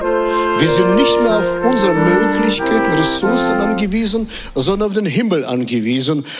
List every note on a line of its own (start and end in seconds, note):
0.00 0.65 A3
0.00 1.76 F4
0.00 0.64 C5
0.00 0.97 C5
0.65 1.28 A#3
0.65 1.29 D5
0.97 1.60 A#4
1.28 1.91 F3
1.28 1.93 C5
1.60 2.56 A4
1.76 1.92 D#4
1.92 2.57 G3
1.92 2.56 D4
1.92 3.20 A#4
2.56 3.22 C3
2.56 3.20 E4
2.56 3.20 G4
3.20 3.85 F3
3.20 3.84 C4
3.20 3.84 F4
3.20 3.84 A4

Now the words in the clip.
Wir sind nicht mehr auf unsere Möglichkeiten, Ressourcen angewiesen, sondern auf den Himmel angewiesen.